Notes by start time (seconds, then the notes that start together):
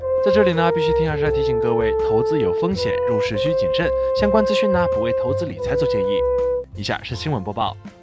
0.00 C5
0.54 A#4
1.09 A4
2.75 B4
3.32 C5
5.56 B4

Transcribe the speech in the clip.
在这里呢，必须停下来提醒各位，投资有风险，入市需谨慎，相关资讯呢不为投资理财做建议。以下是新闻播报，